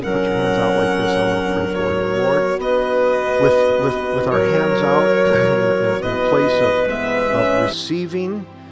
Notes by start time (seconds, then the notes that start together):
0.00 F#3 C#4 A#4 F#5
1.72 F#4 C#5
2.58 B3 B4 D#5
4.30 F#3 A#4 C#5
6.00 B3 B4 D#5
6.86 G#3 B3 E5
7.28 C#4